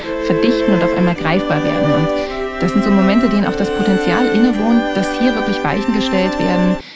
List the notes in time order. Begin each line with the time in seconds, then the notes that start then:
0.00 A3 E4 A4 C5
1.13 B3 D4 G4 D5
2.26 C4 E5
3.41 D4 A4 F#5
4.54 B3 G4 G5
5.68 C4 A5
6.22 D4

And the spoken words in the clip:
verdichten und auf einmal greifbar werden. Und das sind so Momente, denen auch das Potenzial innewohnt, dass hier wirklich Weichen gestellt werden,